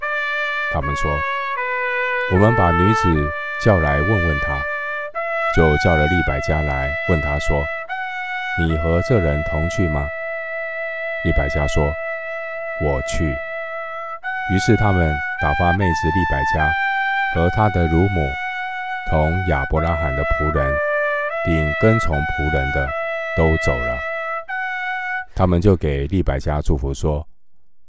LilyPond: \new Staff \with { instrumentName = "trumpet" } { \time 4/4 \tempo 4 = 76 d''4 cis''4 b'4 a'4 | d''2~ d''8 e''8 fis''4 | e''2 fis''4 e''4~ | e''1~ |
e''2 fis''4. g''8 | a''4 g''4 fis''2~ | fis''4 e''4 d''4 e''4 | fis''4 e''2 fis''4 | }